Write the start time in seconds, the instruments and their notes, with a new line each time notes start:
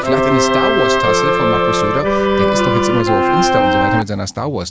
0.00 bassoon C3, oboe C5, flute E5
0.07 clarinet G4
1.02 bassoon F3, clarinet A4, flute D5
2.02 bassoon G3, clarinet G4, oboe B4
2.55 clarinet F4
3.04 bassoon C4, oboe C5, flute G5
3.54 clarinet D#4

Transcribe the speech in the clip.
Vielleicht eine Star Wars Tasse von Markus Söder. Der ist doch jetzt immer so auf Insta und so weiter mit seiner Star Wars